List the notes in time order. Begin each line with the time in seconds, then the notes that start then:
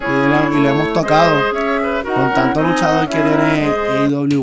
0.00 C#4 E4 G#4 C#5
0.51 A3 C#5
1.00 G#3 G#4 C5 D#5
1.51 C#4 C#5 E5
1.82 B4
2.03 D#4 F#4 A#4 F#5
2.29 C#4 E4
2.55 C4 D#4 D#5 G#5
2.81 F#5
3.04 C#4 E4 E5
3.10 G#4
3.30 A#4
3.55 G#3 G#4 C5 D#5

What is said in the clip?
Y, lo- y lo hemos tocado. Con tanto luchador que tiene AEW